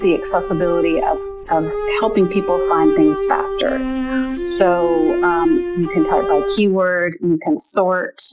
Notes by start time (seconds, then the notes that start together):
0.00 G4
1.47 G#4
2.19 G4
3.64 C4
4.36 F4
5.84 G4